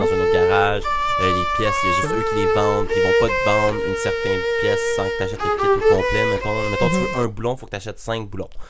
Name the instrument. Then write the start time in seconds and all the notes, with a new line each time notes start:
viola
0.00 A4
0.84 D5
1.64 C#5
2.05 A4
2.89 A#4
3.28 C5
3.72 A#4
5.39 G#4
5.58 G4
5.80 A4
5.98 B4
6.40 C5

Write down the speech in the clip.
dans un autre garage, Euh, les pièces, il y a juste eux qui les vendent, puis ils vont pas te vendre une certaine pièce sans que tu achètes le kit au complet, mettons, mettons tu Mhm. veux un boulon, faut que tu achètes 5 boulons.